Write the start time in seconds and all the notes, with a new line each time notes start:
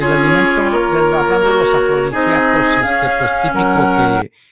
0.00 C#4 F4 G#4 C#5
0.71 A#3 A#4
1.41 F#4
2.10 C4 D#4 G#4 D#5
2.82 C#4 F5
3.53 F#3 A#4 F#5